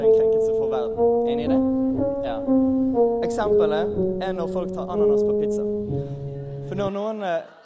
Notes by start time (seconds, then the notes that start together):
0.00 A3
0.96 A#3
1.46 C4
1.97 C#4
2.46 C4
2.94 A#3
3.44 G#3
3.96 F#3
4.92 G#3
5.88 C#3